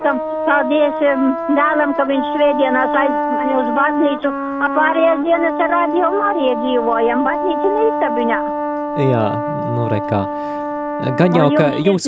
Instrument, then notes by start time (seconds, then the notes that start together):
trombone
0.00 D#4
1.04 E4
2.11 D4
4.21 C#4
5.27 D4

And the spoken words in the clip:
ka paldies um, dēlam, ka viņš svētdienās aizmani uz baznīcu, a pārējās dienas ar radio Mariju dzīvojam, baznīca neistabiņā. Jā, nu rekā. Gan jau, Nu, ka jums